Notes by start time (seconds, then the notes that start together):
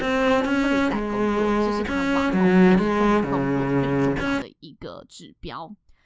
0.00 C4
0.45 C#4
0.91 G#3
1.88 C#4
2.33 F#3
2.78 G#3
3.23 C#3
4.19 C#4